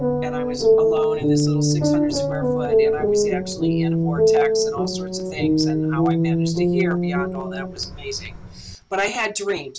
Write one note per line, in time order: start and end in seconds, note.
0.00 0.59 B3
0.60 1.20 A3
1.20 1.80 D3
1.80 2.10 D4
2.12 2.41 C#4
2.41 2.68 B3
2.68 2.98 A3
3.00 3.29 G#3
3.29 3.58 F#3
3.58 4.16 E3
4.16 4.76 A3
4.76 5.35 F#3
5.38 5.95 D#3
5.95 6.54 E3
6.55 7.13 F3
7.13 7.73 F#3